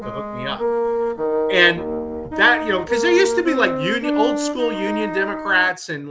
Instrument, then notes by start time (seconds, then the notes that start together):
bassoon
0.00 G#3
0.58 A#3
1.16 D#3
1.73 D#2
2.30 D#4
2.88 A#3
3.43 C4
4.01 D4
4.56 D#4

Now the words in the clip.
to hook me up. And that you know because there used to be like union old school union democrats and